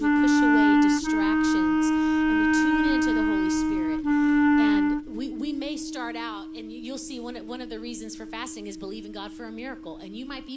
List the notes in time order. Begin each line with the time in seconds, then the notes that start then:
0.00 D4
1.01 D#4
4.02 D4
5.00 D#4